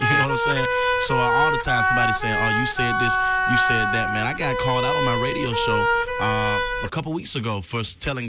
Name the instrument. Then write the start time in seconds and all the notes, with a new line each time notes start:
oboe
0.00 G#4
0.28 A#4
0.54 B4
1.08 A#4
1.65 F#4
2.20 G#4
2.75 F#4
4.40 B4
5.51 A#4
6.06 B4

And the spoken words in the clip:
You know what I'm saying? So uh, all the time, somebody's saying, "Oh, you said this, you said that." Man, I got called out on my radio show uh, a couple weeks ago for telling